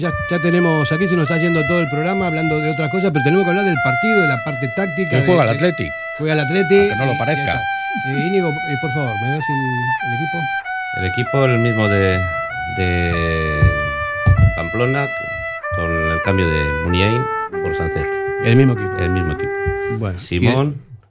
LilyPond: \new Staff \with { instrumentName = "trumpet" } { \time 4/4 \tempo 4 = 96 d''2 e''4 f''4~ | f''4 g''4 f''4 e''4~ | e''2 fis''4 g''4~ | g''4 fis''4. g''8 a''4 |
g''4 fis''4 e''2 | fis''4 d''2 e''4~ | e''4 d''4 b'4 a'4 | g'2 fis'4 g'4 | }